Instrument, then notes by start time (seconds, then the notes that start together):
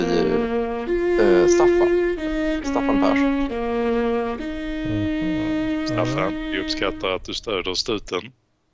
viola
0.00 A#3
0.87 F4
2.17 D#4
2.63 C#4
3.49 A#3
4.39 D#4